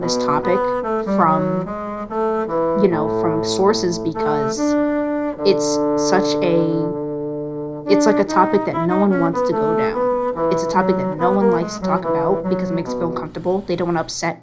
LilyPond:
\new Staff \with { instrumentName = "bassoon" } { \time 4/4 \tempo 4 = 145 b,4 b4 a8 g8 fis4 | gis4 a4 e4 a,4~ | a,2 a4 d'4~ | d'4 d2.~ |
d2. d'4 | dis'4 e'8 dis'8 cis'8 b8 a4 | b4 e4 fis4 b8 ais8 | gis8 fis8 e4 fis4 b,4 | }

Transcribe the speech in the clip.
this topic from you know from sources because it's such a it's like a topic that no one wants to go down It's a topic that no one likes to talk about because it makes them feel uncomfortable. They don't want to upset